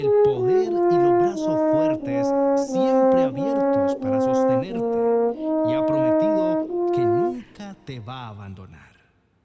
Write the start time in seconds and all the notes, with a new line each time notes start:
0.00 G#4
0.35 F#4
0.65 F4
1.31 D#4
2.00 C#4
2.66 C4
3.30 C#4
3.99 C4
4.69 A#3
5.34 D#4
6.68 F4